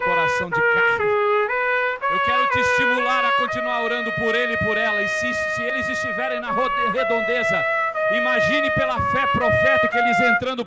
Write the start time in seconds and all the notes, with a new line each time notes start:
0.00 B4
0.51 A#4
0.98 G#4
1.48 B4
2.01 C#5
2.50 B4
2.97 C#5
3.47 D#5
6.46 C#5
6.96 E5
7.94 D#5
8.95 C#5
9.40 D#5
9.91 F5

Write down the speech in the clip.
coração de carne. Eu quero te estimular a continuar orando por ele e por ela. E se, se eles estiverem na redondeza, imagine pela fé profética eles entrando